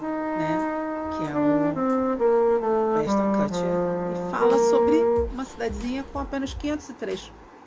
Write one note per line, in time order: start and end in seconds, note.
0.00 1.30 D#4
1.32 1.74 D4
1.74 2.17 C4
2.18 2.60 A#3
2.60 3.03 A3
3.05 3.49 G3
3.49 4.36 F3
4.38 5.25 A#3